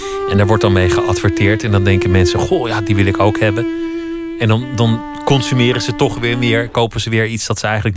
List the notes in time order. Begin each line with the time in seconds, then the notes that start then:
0.00 G4
0.42 F4
1.21 E4
1.69 F4
2.49 E4
4.60 D4
6.24 C#4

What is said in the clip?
En daar wordt dan mee geadverteerd. En dan denken mensen: Goh, ja, die wil ik ook hebben. En dan, dan consumeren ze toch weer meer, kopen ze weer iets dat ze eigenlijk